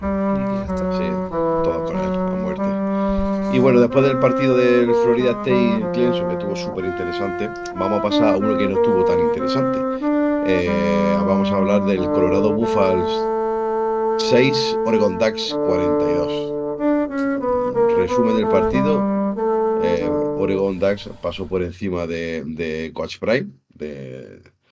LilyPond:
\new Staff \with { instrumentName = "bassoon" } { \time 4/4 \tempo 4 = 93 g4 fis4 e4 fis4 | g2 c'4. ais8 | gis8 g8 f4. f'4. | e'8 d'8 c'8 ais4 c'4 d'8~ |
d'8 g2 d4 a8~ | a1 | d2 d'8 cis'8 b8 ais8 | b8 a8 g4 a4 d4 | }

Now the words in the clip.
y que ya está. Sí, todos con él, a muerte. Y bueno, después del partido del Florida State Clemson, que estuvo súper interesante, vamos a pasar a uno que no estuvo tan interesante. Eh, vamos a hablar del Colorado Buffals 6, Oregon Ducks 42. Resumen del partido. Eh, Oregon Ducks pasó por encima de, de Coach Prime, de,